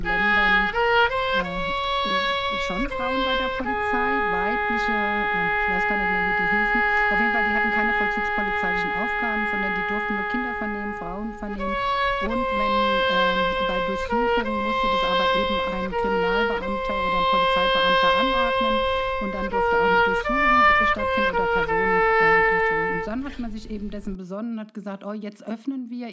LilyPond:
\new Staff \with { instrumentName = "oboe" } { \time 4/4 \tempo 4 = 83 gis'4 ais'8 c''8 cis''2 | c''4 gis'2.~ | gis'1~ | gis'1 |
cis''4 c''2~ c''8 ais'8 | c''2 ais'4 c''4~ | c''2. ais'4 | d''4 c''8 ais'8 a'2 | }